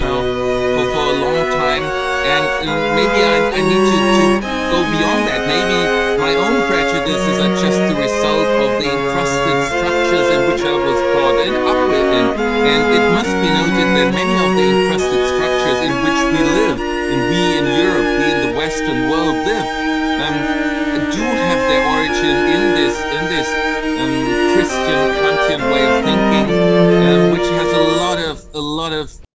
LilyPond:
<<
  \new Staff \with { instrumentName = "violin" } { \time 4/4 \tempo 4 = 68 dis''4. e''8 fis''4 f''4 | ais''4 gis''4 fis''4 f''4 | dis''2 f''2 | cis''4 dis''4 f''4 fis''4 |
ais''4 gis''2 ais''4 | gis''4 g''2. | gis''2 g''4 ais''4 | g''4 f''8 dis''8 d''8 dis''8 d''4 | }
  \new Staff \with { instrumentName = "violin" } { \time 4/4 b'2 cis''4 b'4 | cis''4 dis''2 cis''4~ | cis''4 c''4 cis''4 c''4 | ais'4 fis'4 gis'4 ais'8 b'8 |
cis''8 ais'8 dis''4 cis''8 b'8 ais'4~ | ais'1 | c''4 ais'2. | dis''8 d''8 c''8 ais'8 a'4 ais'4 | }
  \new Staff \with { instrumentName = "viola" } { \time 4/4 fis'2. gis'4 | fis'8 f'8 dis'4 gis'2 | ais'4 gis'2 f'4~ | f'4 dis'8 cis'8 b4 cis'4 |
fis'2 e'4 f'4~ | f'4 dis'2.~ | dis'4 f'4 dis'4. f'8 | g'4 c'4 f'2 | }
  \new Staff \with { instrumentName = "cello" } { \time 4/4 b,4 b4 ais4 gis4 | g4 c'8 gis8 c'4 cis'4 | fis4 gis4 cis4 a4 | ais4 b8 ais8 gis4 fis4~ |
fis4 b4 cis'4 d'4~ | d'4 dis'2 d'4 | c'4 d'4 dis'4. d'8 | c'8 ais8 a8 g8 f4 ais4 | }
>>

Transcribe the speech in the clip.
know for for a long time, and um, maybe I I need to to go beyond that. Maybe my own prejudices are just the result of the encrusted structures in which I was brought in, up in. And it must be noted that many of the encrusted structures in which we live, and we in Europe, we in the Western world live, um, do have their origin in this in this um, Christian Kantian way of thinking, um, which has a lot of a lot of